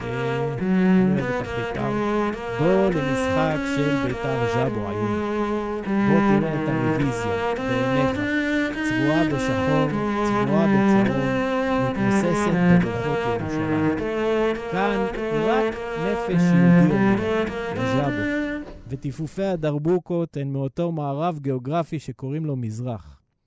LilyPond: \new Staff \with { instrumentName = "cello" } { \time 4/4 \tempo 4 = 103 ais4 fis4 b8 ais8 gis4 | ais4 c'4 cis'4 ais4 | gis2 g4 dis4 | ais4 c'4 d'4 dis'4 |
c'4 gis4 g4 c'4~ | c'8 g8 gis8 f8 ais4 dis4 | a4 ais4 a4 ais4 | f4 g8 a8 ais8 c'8 d'4 | }